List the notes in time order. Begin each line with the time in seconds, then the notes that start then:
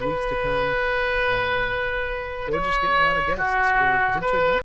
0.00 B4
2.51 C#5
3.36 F#4
4.21 B4